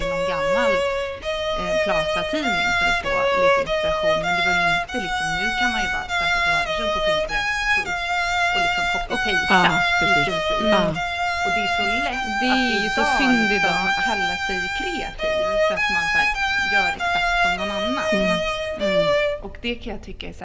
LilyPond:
\new Staff \with { instrumentName = "violin" } { \time 4/4 \tempo 4 = 99 cis''2 dis''2 | f''4 cis''4 dis''4 f''4 | fis''2 f''4 dis''4 | gis''4 f''2 fis''4 |
f''4 dis''4 f''2 | g''1~ | g''4 dis''4 gis''4 g''4 | f''4 dis''2 d''4 | }